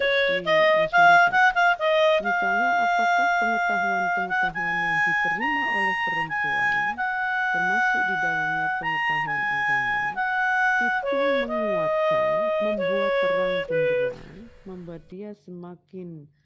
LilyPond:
\new Staff \with { instrumentName = "clarinet" } { \time 4/4 \tempo 4 = 136 cis''4 dis''4 f''4 fis''8 f''8 | dis''4 f''2.~ | f''4.~ f''16 fis''8 gis''4.~ gis''16~ | gis''16 ais''2 gis''4. fis''16~ |
fis''1 | ais''4 gis''2 fis''4~ | fis''4 cis''4 dis''2~ | dis''4 cis''2 b'4 | }